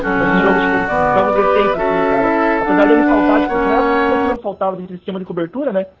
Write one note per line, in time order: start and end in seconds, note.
0.00 0.89 F#3
0.00 0.87 C#4
0.00 1.32 F#4
0.00 0.87 A4
0.87 1.31 B3
0.87 1.76 B3
0.87 1.72 D5
1.32 1.75 G4
1.32 1.77 B4
1.72 2.63 C#4
1.72 2.17 F#4
1.72 3.06 A4
1.72 2.59 E5
2.17 2.61 E4
2.62 3.49 D4
2.62 4.36 F#5
3.06 3.48 B4
3.48 4.36 A#3
3.48 4.36 C#4
3.48 4.35 C#5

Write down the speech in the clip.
pra esses jogos, tipo, não. jogos recentes, assim, cara. Apesar dele faltar, tipo, que na época todo jogo faltava desse esquema de cobertura, né?